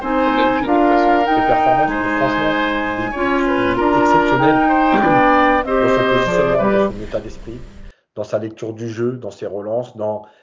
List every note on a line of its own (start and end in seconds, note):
0.00 0.63 C4
0.00 0.64 D#4
0.00 0.61 C5
0.00 0.65 G#5
0.61 1.27 D4
0.61 1.23 F4
0.61 1.86 A#4
0.61 1.26 F5
1.23 3.11 D#4
1.23 1.87 D#4
1.23 1.88 G5
1.87 3.12 G#3
1.87 3.11 C5
1.87 3.75 G#5
3.11 3.77 C#4
3.11 4.36 F4
3.11 3.42 C#5
3.46 3.76 B4
3.76 4.39 D4
3.76 4.68 A#4
3.76 4.38 A#5
4.36 4.99 D#4
4.36 5.01 D#4
4.36 5.63 G5
4.68 4.99 C5
4.99 5.63 B3
4.99 5.62 D4
4.99 5.64 D5
5.63 6.25 C4
5.63 6.27 G4
5.63 6.57 C5
5.63 6.26 D#5
6.25 6.56 F3
6.25 6.58 G#4
6.25 6.88 D5
6.57 6.91 G3
6.57 6.89 G4
6.57 6.89 B4